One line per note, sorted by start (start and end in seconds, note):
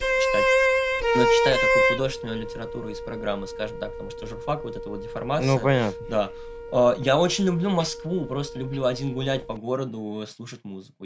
0.00 1.01 C5
1.01 1.51 A#4
1.52 1.99 C5
1.99 9.56 A#4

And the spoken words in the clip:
читать. Но читаю такую художественную литературу из программы, скажем так, потому что журфак, вот эта вот деформация. Ну, понятно. Да. А, Я очень люблю Москву, просто люблю один гулять по городу, слушать музыку.